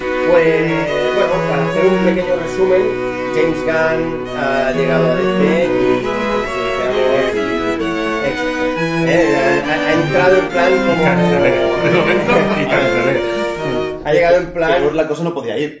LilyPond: <<
  \new Staff \with { instrumentName = "violin" } { \time 4/4 \tempo 4 = 137 b'4. cis''8 dis''4 cis''4~ | cis''4 b'2.~ | b'4.~ b'16 dis''4 cis''4~ cis''16~ | cis''8. b'4 e''2 dis''16~ |
dis''8. e''4 fis''2~ fis''16 | gis''8. b''16 a''4 g''2 | f''4. dis''8 d''2 | dis''4 f''4 d''4 dis''4 | }
  \new Staff \with { instrumentName = "violin" } { \time 4/4 fis'4 gis'8 ais'8 b'2 | ais'4 fis'2.~ | fis'2~ fis'8. gis'4 fis'16~ | fis'16 e'8 dis'4 b'4 cis''4 gis'16~ |
gis'4.~ gis'16 cis''4 b'4~ b'16~ | b'4 c''4 d''4 g'4 | c''4 ais'8 a'8 ais'2~ | ais'4 c''4 ais'2 | }
  \new Staff \with { instrumentName = "viola" } { \time 4/4 dis'4 e'4 fis'4 gis'4 | fis'8 e'8 dis'2.~ | dis'4.~ dis'16 b2 ais16~ | ais8. fis4 gis'4 fis'4~ fis'16~ |
fis'8. e'2 dis'4~ dis'16 | e'4. f'8 d'4 dis'8 d'8 | c'4 f'2. | g'4 f'2 fis'4 | }
  \new Staff \with { instrumentName = "cello" } { \time 4/4 b4 e4 b4 e4 | fis4 b,2.~ | b,2~ b,8. e4 fis16~ | fis8. b,4 gis4 ais4 c'16~ |
c'8. cis'8 b8 a4~ a16 b4 | e4 a4 b4 c'8 ais8 | a8 g8 f4 ais4 gis4 | g4 a4 ais4 dis4 | }
>>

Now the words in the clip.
Pues bueno, para hacer un pequeño resumen, James Gunn ha llegado a DC y como si dijéramos... Llegué, vi y vencí. Exacto. ¿eh? Ha, ha entrado en plan como... Y cancelé. De momento, y cancelé. Ha llegado en Peor plan... la cosa no podía ir.